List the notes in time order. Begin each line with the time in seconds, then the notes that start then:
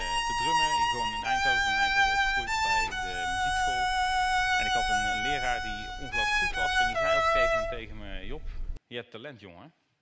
0.00 A#5
1.24 G5
2.47 A5
2.91 F#5
6.11 G#5
6.53 F#5
6.94 E5